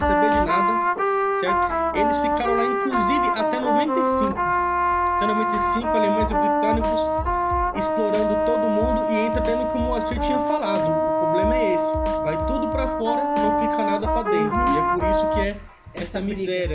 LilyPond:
\new Staff \with { instrumentName = "trombone" } { \time 4/4 \tempo 4 = 124 d'4 f'4 g'4 f'8 e'8 | d'4 g'4 f'4 dis'8 d'8 | c'4 f'2. | dis'4 d'4 dis'4 f'4 |
dis'1~ | dis'4 d'4 dis'2~ | dis'2. d'4~ | d'4 dis'8 gis'8 f'4 dis'4 | }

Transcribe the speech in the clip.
saber de nada, certo? Eles ficaram lá, inclusive, até 95. Até 95, alemães e britânicos explorando todo mundo e entra no que o Moacir tinha falado. O problema é esse: vai tudo para fora, não fica nada para dentro. Uhum. E é por isso que é essa, miséria,